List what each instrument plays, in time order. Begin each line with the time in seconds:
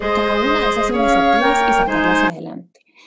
0.00 bassoon G#3, clarinet G#4, oboe C5, flute D#5
0.92 bassoon C#4, oboe C#5, flute F5
1.40 bassoon A#3, clarinet A#4, flute G5
1.86 bassoon G#3, clarinet D#4, oboe C5, flute G#5